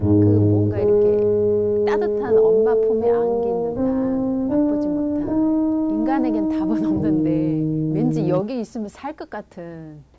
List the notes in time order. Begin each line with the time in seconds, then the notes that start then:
0.00 G#2
0.75 G#3
2.27 A3
3.00 A#3
3.76 C4
4.49 D4
5.26 D#4
6.95 D#3